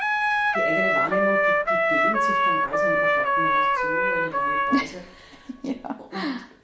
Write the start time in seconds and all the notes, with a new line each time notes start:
0.00 G#5
0.54 E5
1.10 D5
1.66 E5
2.13 C#5
2.72 D5
3.24 C#5
3.76 B4
4.32 C#5